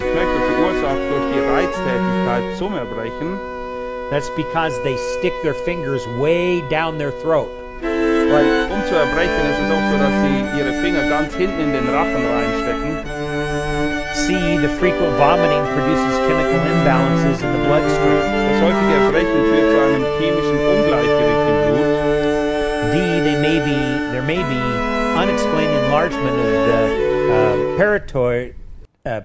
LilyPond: <<
  \new Staff \with { instrumentName = "violin" } { \time 4/4 \tempo 4 = 69 b'4 cis''2 dis''4~ | dis''1~ | dis''4 e''8 fis''8 g''2 | fis''4 e''2 fis''4~ |
fis''4 d''4 e''2 | f''4. e''8 cis''4 d''4~ | d''4 fis''2. | e''4 d''4 cis''4 b'4 | }
  \new Staff \with { instrumentName = "violin" } { \time 4/4 fis'4. gis'8 ais'4 b'4~ | b'1~ | b'4 a'4 b'2 | a'1~ |
a'4 g'2. | f'8 g'8 a'8 ais'8 a'2~ | a'1 | b'2 a'2 | }
  \new Staff \with { instrumentName = "viola" } { \time 4/4 dis'4 cis'4 fis'2~ | fis'1~ | fis'4 e'4 d'2~ | d'4 cis'2 d'4~ |
d'2 c'4 cis'4 | d'4. g'8 e'4 d'4~ | d'1 | b2 cis'4 fis'4 | }
  \new Staff \with { instrumentName = "cello" } { \time 4/4 b4 ais4 fis4 b4~ | b1~ | b4 c'4 b8 a8 g4 | d'4 a2 d4 |
d'4 b4 c'4 e4 | d4 g4 a4 d4~ | d2 d'2 | gis2 a4 d4 | }
>>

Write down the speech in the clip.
Knöchel verursacht durch die Reiztätigkeit zum Erbrechen, That's because they stick their fingers way down their throat. weil um zu erbrechen ist es oft so, dass sie ihre Finger ganz hinten in den Rachen reinstecken. C, the frequent vomiting produces chemical imbalances in the bloodstream. Das häufige Erbrechen führt zu einem chemischen Ungleichgewicht im Blut. D, they may be there may be unexplained enlargement of the uh, parotid, uh,